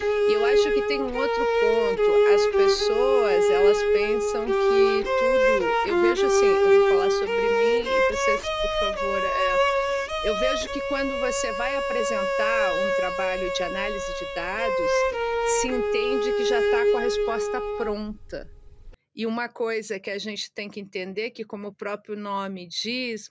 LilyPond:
\new Staff \with { instrumentName = "violin" } { \time 4/4 \tempo 4 = 107 gis'2 ais'4. gis'8~ | gis'8 g'8 gis'2. | g'4 c''4 ais'8 f'8 g'4~ | g'4 ais'4 c''8 cis''8 dis''4 |
cis''2 dis''4 cis''4~ | cis''1~ | cis''2 c''4 ais'4 | gis'1 | }